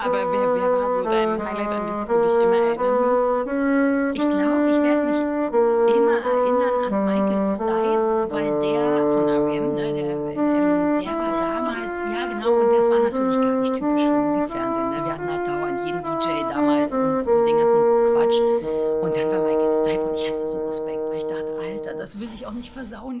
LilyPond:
\new Staff \with { instrumentName = "bassoon" } { \time 4/4 \tempo 4 = 87 b4. a8 gis4 ais4 | b4 cis'4 d'2 | ais4 b4 g4 a4 | d2. d'4 |
e'4 f'4 ais4 c'4 | d'4 e'4 f'4~ f'16 e'8. | d'8 c'8 ais2 dis4~ | dis1 | }